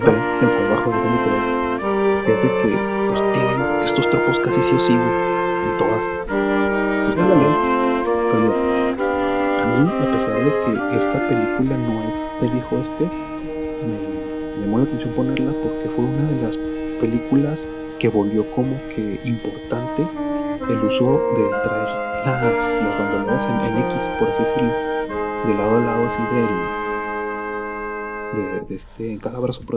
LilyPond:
<<
  \new Staff \with { instrumentName = "trumpet" } { \time 4/4 \tempo 4 = 67 ais'4 c''4 d''4. dis''8 | f''4 c''2 ais'4 | c''4 d''8 dis''8 f''4 dis''4 | f''4 g''2.~ |
g''1~ | g''1 | f''2 g''2 | c''1 | }
  \new Staff \with { instrumentName = "saxophone" } { \time 4/4 f'2 ais'8 c''8 ais'4~ | ais'4 a'2 g'4 | f'2 g'4. c''8 | ais'1~ |
ais'1~ | ais'2. c''4~ | c''4 ais'2. | gis'1 | }
  \new Staff \with { instrumentName = "viola" } { \time 4/4 d'4 c'4 g'8 a'8 g'4 | f'2. d'8 dis'8 | d'8 c'8 ais8 c'8 d'4 c'8 gis'8 | g'8 f'8 dis'2.~ |
dis'1~ | dis'1~ | dis'4 d'4 dis'2~ | dis'1 | }
  \new Staff \with { instrumentName = "bassoon" } { \time 4/4 ais4 a4 g8 fis8 g4 | d8 dis8 f2 g4 | a4 ais4 b4 c'4 | d'4 dis'2 dis4~ |
dis1~ | dis2 dis'8 d'8 c'8 ais8 | gis4 ais8 gis8 g8 f8 dis4 | gis1 | }
>>